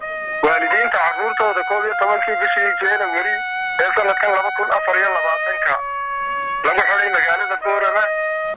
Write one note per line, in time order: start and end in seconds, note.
0.00 0.45 D#5
0.45 0.92 F5
0.94 1.89 F#5
1.90 2.82 F5
2.82 4.72 F#5
4.72 5.68 D#5
5.69 6.64 C#5
6.64 7.59 F#5
7.61 8.54 D#5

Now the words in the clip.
waalidiinta carruurtooda koob iyo tobankii bishii janawari ee sanadkan laba kun afar iyo labaatanka. Lagu xidhay magaalada boorama